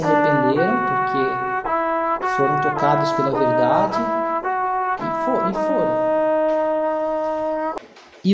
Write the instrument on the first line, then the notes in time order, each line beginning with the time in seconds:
trombone
0.03 D4
0.56 F#4
1.65 E4
2.21 F#4
2.76 E4
3.34 D#4
3.90 E4
4.43 F#4
5.00 E4
5.54 D#4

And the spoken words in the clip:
arrependeram porque foram tocados pela verdade e, for, e foram. E